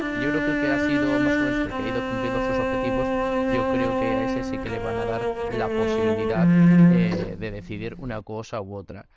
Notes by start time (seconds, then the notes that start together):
0.00 D4
1.70 C4
4.67 A#3
5.51 A3
6.34 F3